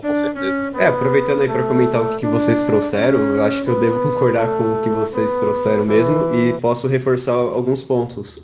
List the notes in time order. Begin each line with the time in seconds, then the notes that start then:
0.02 D4
0.34 C#4
0.73 B3
1.47 A3
2.21 D4
2.93 C#4
3.65 B3
4.36 A3
5.12 B3
5.86 E3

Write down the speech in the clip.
com certeza. É, aproveitando aí para comentar o que vocês trouxeram, eu acho que eu devo concordar com o que vocês trouxeram mesmo e posso reforçar alguns pontos.